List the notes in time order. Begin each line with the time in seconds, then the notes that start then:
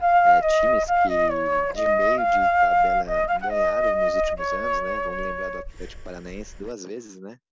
0.00 F5
0.41 D#5
0.87 F5
1.08 D#5
1.29 C#5
1.75 D#5
2.17 F5
3.06 D#5
3.27 F5
3.40 F#5
3.49 D#5
4.37 C#5